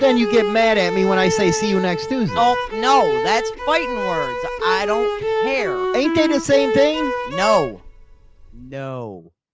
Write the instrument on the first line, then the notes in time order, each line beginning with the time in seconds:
violin
0.00 A4
0.19 G#4
0.59 A4
2.27 B4
2.70 A4
3.57 B4
4.59 A4
4.80 G#4
5.22 A4
5.57 G#4
5.64 F#4
6.02 E4
6.50 A4
6.92 B4
7.30 C#5